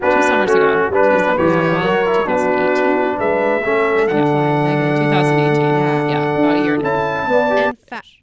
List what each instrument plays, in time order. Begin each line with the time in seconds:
0.00 tuba B3, trombone D4, horn F#4, trumpet B4
0.45 tuba A3, trombone C#4, trumpet F#4
0.89 tuba G3, trombone D4, horn B4, trumpet B4
1.13 tuba F#3
1.37 tuba E3, trombone G4, trumpet C#5
1.82 tuba F#3, trombone F#4, horn A#4
2.05 trombone E4
2.24 tuba B3, trombone D4, horn F#4, trumpet B4
3.17 tuba G#3, horn B4, trumpet E5
3.63 tuba A3, trombone C#4, horn A4
4.07 tuba D3, trombone D4, trumpet F#5
6.35 tuba D4
6.82 tuba C#4, trombone E4, trumpet A5
7.27 tuba B3, trombone B3, horn D5
7.49 trombone G4